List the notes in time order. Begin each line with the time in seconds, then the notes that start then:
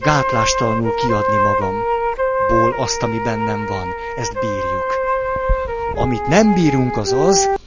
0.01 C5
0.83 A#4
1.08 C5
1.61 A#4
2.17 C5
2.71 A#4
4.34 C5
5.67 A#4
5.94 G#4
7.04 G4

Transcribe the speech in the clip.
gátlástalanul kiadni magamból azt, ami bennem van. Ezt bírjuk. Amit nem bírunk, az az,